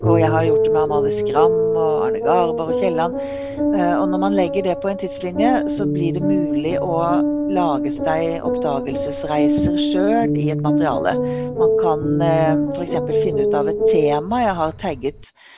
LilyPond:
\new Staff \with { instrumentName = "tuba" } { \time 4/4 \tempo 4 = 135 a,4 a4 gis4 a4~ | a4 ais4 b4 cis'4 | d'2 cis'2 | d'4 d4 d'4 cis'4 |
d'2 cis'4 b4 | cis'4 d'2 d4 | d'8 cis'8 b4 a4 d4 | d'8 cis'8 b8 a8 gis4 a4 | }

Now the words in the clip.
Og jeg har gjort det med Amalie Skram og Arne Garber og Kielland. Eh, og når man legger det på en tidslinje, så blir det mulig å lage seg oppdagelsesreiser sjøl i et materiale. Man kan eh, f.eks. finne ut av et tema. Jeg har tagget